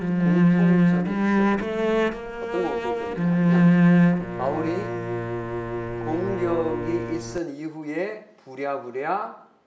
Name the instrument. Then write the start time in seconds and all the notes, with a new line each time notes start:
cello
0.00 F3
1.06 G3
1.60 A3
2.12 A#3
3.16 F3
4.20 A#2